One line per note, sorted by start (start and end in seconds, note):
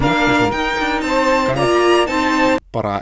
0.00 0.52 A#3
0.00 0.50 D4
0.00 1.04 A#4
0.00 0.51 F5
0.51 1.55 D#4
0.51 0.78 D#4
0.51 1.01 G5
0.79 1.01 D4
1.01 1.53 C4
1.01 1.56 C5
1.01 1.52 A5
1.56 2.07 A#3
1.56 2.06 F4
1.56 2.07 D5
1.56 2.06 A#5
2.06 2.58 C4
2.06 2.58 D#4
2.06 2.58 C5
2.06 2.58 A5